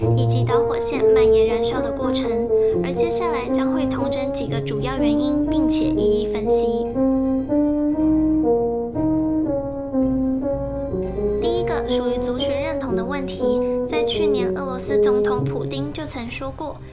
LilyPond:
\new Staff \with { instrumentName = "tuba" } { \time 4/4 \tempo 4 = 121 ais,4 ais4 a4 ais8 cis'8 | c'8 ais8 a8 f8 ais4 c'4 | cis'4 cis4 d'4 dis'4 | gis4 ais4 c'4 d'4 |
dis'4 ais4 dis'4 cis'4 | c'4 cis'4 fis8 gis8 ais4 | b4 cis'4 fis4 b4 | ais8 gis8 fis4 gis4 cis4 | }